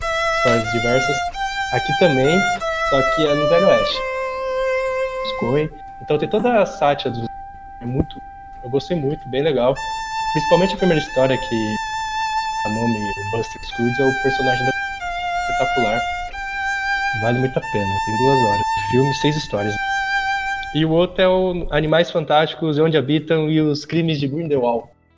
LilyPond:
\new Staff \with { instrumentName = "violin" } { \time 4/4 \tempo 4 = 92 e''4 f''4 g''4. f''8 | e''4 d''4 c''2~ | c''8. g''2.~ g''16~ | g''2. a''4~ |
a''8 g''8 a''2.~ | a''4 g''2 f''4~ | f''4 g''2 a''4~ | a''2 g''2 | }